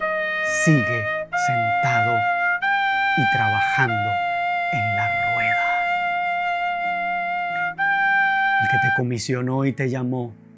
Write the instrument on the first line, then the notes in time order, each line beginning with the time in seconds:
trumpet
0.00 D#5
1.32 F5
2.61 G5
3.88 F5
7.77 G5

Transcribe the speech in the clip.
sigue sentado y trabajando en la rueda. El que te comisionó y te llamó